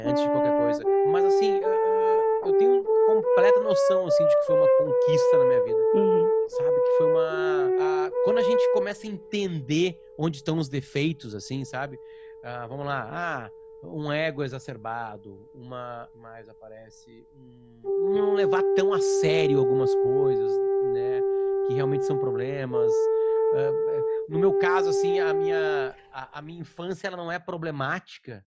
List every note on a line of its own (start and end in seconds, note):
0.04 0.82 D4
0.82 1.62 G4
1.62 2.43 A4
2.43 2.84 G4
2.85 3.22 A4
3.22 3.62 B4
3.62 4.03 C#5
4.05 4.46 D5
4.46 4.86 C5
4.86 5.67 B4
5.67 6.48 A4
6.52 7.30 B4
7.30 8.11 F#4
8.11 8.89 B4
8.89 17.81 A4
17.83 22.70 G4
22.70 24.31 A4
24.31 25.93 G4